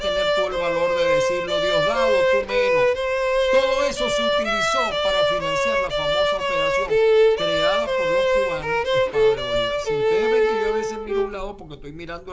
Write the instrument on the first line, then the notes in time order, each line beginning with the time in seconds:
violin
0.00 D5
0.51 C5
1.47 D5
1.94 C5
2.48 B4
2.94 C5
3.96 D5
4.44 E5
4.91 D5
5.40 C#5
5.90 D5
6.38 C#5
6.89 A4
7.37 D5
7.85 C5
8.61 A#4
8.84 C5
9.13 A4
9.37 D5
9.84 A4
11.06 G4